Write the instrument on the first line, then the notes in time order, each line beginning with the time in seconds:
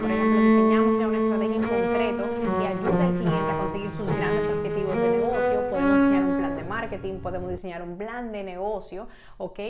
double bass
0.00 A3
1.64 A#3
2.45 F#3
2.90 F3
3.27 D#3
4.10 G#3
4.92 A#3
5.33 B3
5.73 C#4